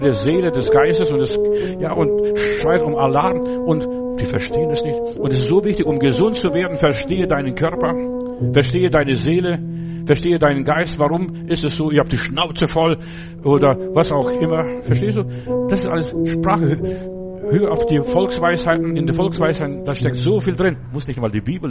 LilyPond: \new Staff \with { instrumentName = "tuba" } { \time 4/4 \tempo 4 = 93 cis'8 b8 a4 gis8 fis8 gis4 | ais4 b2 ais4 | gis4 ais8 b8 cis'4 fis4 | b4 b,4 e2~ |
e1~ | e4 fis4 b4 b,4 | b4 e4 fis4 gis8 ais8 | b4 e4 fis4 b,4 | }